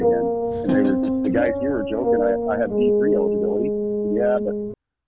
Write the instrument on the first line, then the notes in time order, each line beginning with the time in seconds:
tuba
0.00 A#3
0.67 C4
1.36 C#4
2.03 A#3
2.69 G#3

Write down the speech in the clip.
again. And they were the guys here were joking. I, I have D3 eligibility. Yeah, but